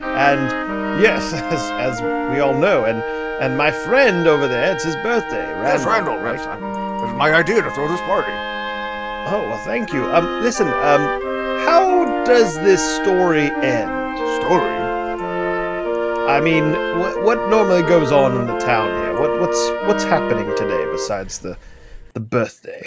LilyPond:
<<
  \new Staff \with { instrumentName = "flute" } { \time 4/4 \tempo 4 = 91 dis''2 f''2 | g''1~ | g''2 ais''4 gis''4~ | gis''1 |
g''4 dis''4 f''4 g''4~ | g''2 f''4 dis''4 | d''4 c''4 d''4 dis''4 | f''8 dis''8 d''4 dis''4 c''4 | }
  \new Staff \with { instrumentName = "oboe" } { \time 4/4 g'8 gis'8 ais'4 c''4 ais'4~ | ais'1~ | ais'2. c''4~ | c''2. dis''4 |
d''4 c''4 ais'2~ | ais'4 c''2 a'4 | ais'4 c''4 ais'2 | c''4 ais'2. | }
  \new Staff \with { instrumentName = "clarinet" } { \time 4/4 dis'2. d'4 | dis'1~ | dis'1~ | dis'2. f'4 |
g'2 f'4 dis'4~ | dis'2 f'2~ | f'2. g'4 | f'2 dis'8 f'8 g'4 | }
  \new Staff \with { instrumentName = "bassoon" } { \time 4/4 c'4 g4 gis4 ais4 | dis1 | dis'2 g4 gis4~ | gis2. c'4 |
b4 c'4 d'4 dis'4~ | dis'8 d'8 c'8 ais8 a4 f4 | ais4 a4 ais4 a8 g8 | a4 ais4 g4 dis4 | }
>>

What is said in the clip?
And yes, as as we all know, and and my friend over there, it's his birthday. Randall, yes, Randall. right? Yes, I, it was my idea to throw this party. Oh well, thank you. Um, listen. Um, how does this story end? Story? I mean, what what normally goes on in the town here? What what's what's happening today besides the the birthday?